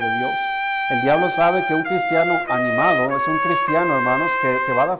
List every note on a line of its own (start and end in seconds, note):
0.00 1.84 G5
1.84 2.46 F5
2.47 3.08 D#5
3.09 3.67 C#5
3.67 4.91 C5